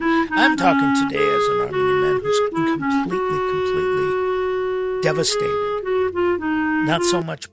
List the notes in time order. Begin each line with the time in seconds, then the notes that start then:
0.00 E4
0.28 D#4
0.56 C#4
1.12 G#4
1.69 F#4
2.21 G#4
2.51 E4
2.78 C#4
3.08 F#4
5.27 G#4
5.82 F#4
6.13 F4
6.37 D#4
6.95 F4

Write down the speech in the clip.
I'm talking today as an Armenian man who's completely, completely devastated. Not so much